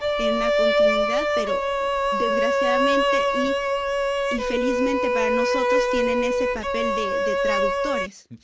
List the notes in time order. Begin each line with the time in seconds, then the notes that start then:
0.00 D5
1.46 C#5
4.38 B4
6.62 C#5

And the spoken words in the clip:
en una continuidad pero desgraciadamente y y felizmente para nosotros tienen ese papel de, de, traductores.